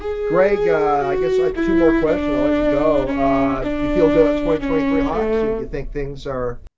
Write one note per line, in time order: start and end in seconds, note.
0.00 1.00 G#4
1.00 1.52 F#4
1.55 2.06 E4
2.06 3.06 D4
3.06 3.58 C#4
3.63 4.60 D4
4.60 5.11 C#4
5.13 5.64 A3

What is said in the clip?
Greg, uh, I guess I have two more questions. I'll let you go. Uh, you feel good about 2023 Hawks? You, you think things are